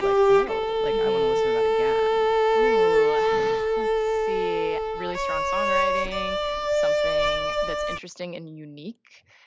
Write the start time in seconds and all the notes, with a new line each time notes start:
0.00 G4
0.47 A4
5.14 C#5
6.11 D5